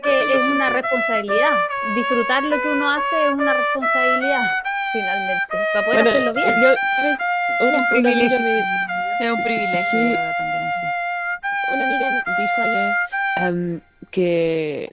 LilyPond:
\new Staff \with { instrumentName = "trumpet" } { \time 4/4 \tempo 4 = 142 d''2 e''4 d''4 | cis''2 b'4 cis''4 | d''4 e''4 fis''4 g''4~ | g''4 dis''2 f''4 |
g''4 f''2 g''4~ | g''4 f''2.~ | f''2. g''4~ | g''4 f''2 g''4 | }